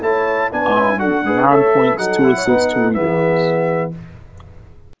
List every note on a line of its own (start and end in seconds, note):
0.00 0.49 A3
0.00 0.51 E4
0.00 0.52 C#5
0.00 0.51 A5
0.51 0.76 B3
0.51 0.75 D4
0.51 0.98 B4
0.51 0.99 G#5
0.75 1.00 C#4
0.75 0.98 E4
0.98 1.49 D4
0.98 1.23 F#4
0.98 1.23 A4
0.98 1.48 F#5
1.25 1.50 G#4
1.25 1.50 B4
1.49 1.97 A3
1.49 1.97 A4
1.49 1.74 C#5
1.49 1.97 E5
1.74 1.98 B4
1.97 2.46 F#3
1.97 2.22 D#4
1.97 2.35 A4
1.97 2.93 F#5
2.22 2.46 E4
2.35 2.47 C#5
2.46 2.96 B3
2.46 2.94 D#4
2.46 2.72 B4
2.72 2.95 A4
2.93 3.93 E3
2.93 3.91 B3
2.93 3.92 G#4
2.93 3.91 E5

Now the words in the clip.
Um, 9 points, 2 assists, 2 rebounds.